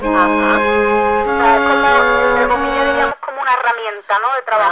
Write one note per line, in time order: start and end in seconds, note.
0.00 1.25 G#3
0.00 0.62 D#4
0.00 1.25 C5
0.00 1.26 G#5
0.62 2.48 G#4
1.25 1.87 C#4
1.25 3.11 C#5
1.25 2.49 F5
1.88 2.49 B3
2.48 3.11 A#3
2.48 3.11 C#4
2.48 3.11 F#5